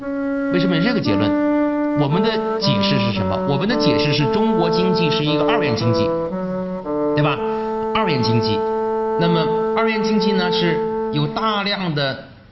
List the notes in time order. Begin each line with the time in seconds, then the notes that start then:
0.00 C#4
1.03 D4
2.09 A3
2.60 G3
3.13 F#3
3.68 D3
4.18 A3
5.24 D3
5.78 E3
6.30 F#3
6.82 D3
7.35 A3